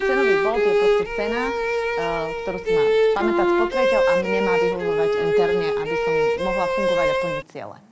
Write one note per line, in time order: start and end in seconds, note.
0.00 0.53 G4
0.53 1.05 G#4
1.05 2.64 A#4
2.65 3.18 A4
3.19 3.70 F4
3.70 4.22 C5
4.22 4.75 A#4
4.79 5.85 G#4
5.85 6.37 A#4
6.37 7.42 C5